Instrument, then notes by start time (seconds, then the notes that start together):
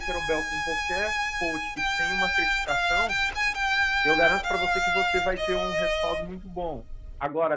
violin
0.00 G#5
1.76 G5
2.67 F5
3.09 G5
3.35 G#5
3.54 G5
4.43 F5
5.36 D#5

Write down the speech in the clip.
Querobel com qualquer coach que tem uma certificação, eu garanto para você que você vai ter um respaldo muito bom. Agora,